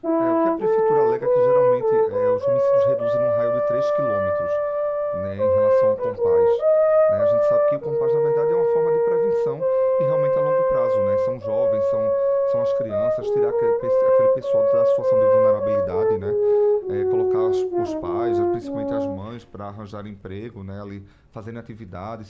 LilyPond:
\new Staff \with { instrumentName = "horn" } { \time 4/4 \tempo 4 = 100 e'4 a'4 b'4 a'8 b'8 | cis''4 d''2.~ | d''4 c''4 b'16 ais'8. dis''4 | d''4 ais'2. |
c''2. cis''4~ | cis''4. dis''8 gis'8 ais'8 c''4 | cis''4 c''4 cis''8 a'8 gis'4 | fis'4. f'16 dis'16 f'4 cis'4 | }